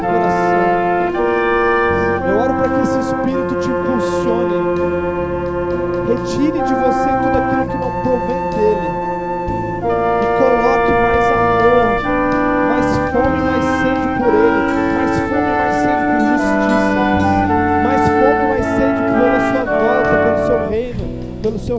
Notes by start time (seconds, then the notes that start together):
0.00 F3 F4 A4 F5
1.12 A#3 D5 G5
2.19 C4 E4 C5
3.27 F3 F4 A5
6.56 C4 G5
7.14 E4
7.66 F3 F4 A5
9.81 A#3 F5
9.88 D5
12.02 B3 D4 G5
13.10 C4 D#4 C5
14.19 C#4 E4 A#4
14.74 A4
15.29 D4 F#5
16.37 G3 B4 E5
16.94 F#5
17.22 G5
17.46 A3 A4 F#5
18.57 A2 C#4 E5
19.12 G4
19.64 D3 A3 F#4 D5